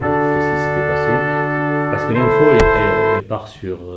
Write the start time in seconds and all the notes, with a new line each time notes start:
0.00 D3 D4 F#4 A4
2.14 A3 E4 A4 C5